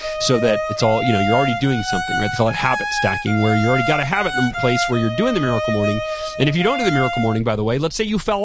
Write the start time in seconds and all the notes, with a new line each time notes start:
0.00 D#5
0.80 F5
1.61 F#5
2.47 G#5
3.25 F5
4.11 F#5
4.53 F5
4.92 D#5
6.58 F5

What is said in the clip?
so that it's all, you know, you're already doing something, right? They call it habit stacking where you already got a habit in the place where you're doing the miracle morning. And if you don't do the miracle morning, by the way, let's say you fell